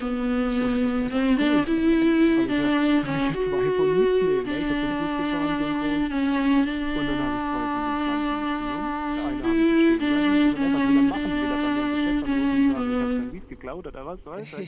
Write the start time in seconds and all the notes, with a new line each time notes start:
0.00 B3
1.10 C4
1.37 D4
1.66 E4
2.48 D4
3.04 C#4
3.33 F#4
4.45 D4
6.10 C#4
6.65 D4
9.43 E4
9.99 D4
10.55 C#4
11.13 D4
12.24 C#4
12.75 B3